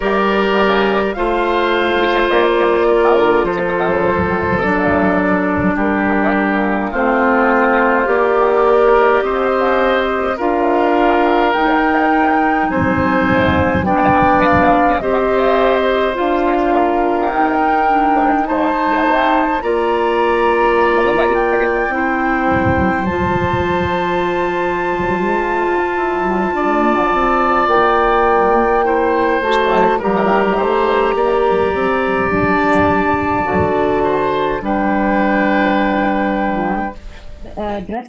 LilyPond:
<<
  \new Staff \with { instrumentName = "flute" } { \time 4/4 \tempo 4 = 52 d''4 f''4 d''4 c''4 | d''4 ais'4 c''4 d''4 | dis''4 f''4 g''4 gis''4 | g''8 f''8 dis''4 f''4 g''4 |
a''4 ais''4. g''4. | a''1 | g''4. a''8 ais''2 | a''2 g''2 | }
  \new Staff \with { instrumentName = "oboe" } { \time 4/4 ais'4 c''4. ais'8 a'4~ | a'4 g'4 f'4. ais'8 | c''4 ais'2 c''4 | d''4 c''4. ais'4. |
c''4 d''2 c''4~ | c''2. d''4~ | d''4 c''4 ais'8 c''8 d''4~ | d''4. c''8 b'2 | }
  \new Staff \with { instrumentName = "clarinet" } { \time 4/4 g'4 f'2. | d'2 c'4 g'4~ | g'4 f'4 dis'2 | d'4 g'4 f'4 dis'8 d'8 |
dis'4 f'2 e'4 | f'1~ | f'4 e'8 fis'8 g'2~ | g'4 fis'4 d'2 | }
  \new Staff \with { instrumentName = "bassoon" } { \time 4/4 g4 a4 ais4 f4 | fis4 g4 a4 ais4 | c'4 d'4 dis'4 c'4 | b4 c'4 d'4 dis'4~ |
dis'4 ais2 c'4 | f2 f'8 e'8 d'8 c'8 | ais4. a8 g8 a8 ais8 c'8 | d'4 d4 g2 | }
>>